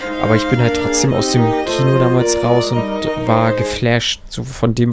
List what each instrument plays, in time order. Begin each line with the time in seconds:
0.00 bassoon G#3, viola D#4, flute C5, violin F5
0.55 bassoon A#3, viola D4, flute A#4
0.82 flute G#4
1.09 bassoon C4, viola D#4, flute G4, violin D#5
1.36 bassoon A#3
1.65 bassoon A3, viola F4, flute C5
1.91 bassoon F3
2.16 bassoon A#3, flute A#4, violin D5
2.45 bassoon G#3
2.72 bassoon G3, viola D#4, violin D#5
3.01 bassoon D#3
3.25 bassoon G#3, violin C5
3.53 flute G#4